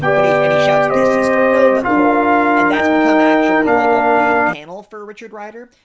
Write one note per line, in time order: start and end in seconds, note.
0.00 0.91 B3
0.00 1.82 G4
0.00 0.90 D5
0.00 0.89 G5
0.89 1.84 C4
0.89 1.81 C5
0.89 1.80 D#5
1.82 2.76 D4
1.82 2.73 F4
1.82 4.53 A#4
1.82 2.72 F5
2.72 3.64 D#4
2.72 3.66 D#4
2.72 3.63 G5
3.64 4.53 A#3
3.64 4.53 D4
3.64 4.53 F5